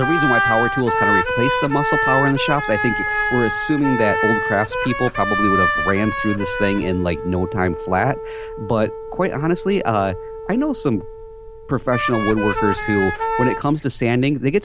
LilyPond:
\new Staff \with { instrumentName = "oboe" } { \time 4/4 \tempo 4 = 141 g'2 a'4 b'4 | a'4. b'8 gis'2~ | gis'4 a'2 b'8 cis''8 | d''2 cis''4 b'4 |
a'1~ | a'1~ | a'1 | d''8 cis''8 b'8 a'8 gis'4 a'4 | }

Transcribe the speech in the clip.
a reason why power tools kind of replace the muscle power in the shops. I think we're assuming that old craftspeople probably would have ran through this thing in like no time flat. But quite honestly, uh, I know some professional woodworkers who, when it comes to sanding, they get